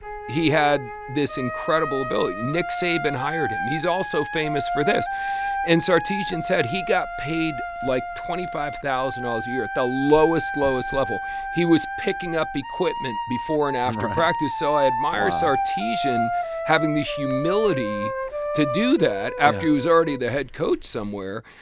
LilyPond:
\new Staff \with { instrumentName = "flute" } { \time 4/4 \tempo 4 = 95 gis'2 dis''2 | f''4 g''4 gis''4 f''4 | g''4 gis''4 f''2~ | f''2 g''2~ |
g''1 | ais''4. a''8 ais''4 a''4 | g''4 f''4 e''4 d''4 | c''4 d''4 b'2 | }